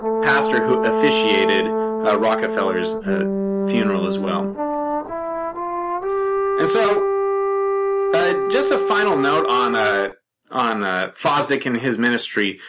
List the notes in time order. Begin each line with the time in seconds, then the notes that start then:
0.00 A3
3.02 G3
4.53 D4
5.08 E4
5.55 F4
6.01 G4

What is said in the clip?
pastor who officiated uh, Rockefeller's uh, funeral as well. And so, uh, just a final note on on uh, Fosdick and his ministry.